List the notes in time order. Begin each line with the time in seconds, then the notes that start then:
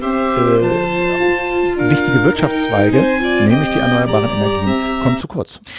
0.00 C4 G4 C5 E5
0.59 F3 F4 A5
1.19 F4
1.75 D4 A#4 F5
2.34 D#4 G5
2.91 C4 C5 G#5
3.20 F4 D5
3.49 G4 D#5 G5
4.06 G3 D5 A#5
4.65 C4 E5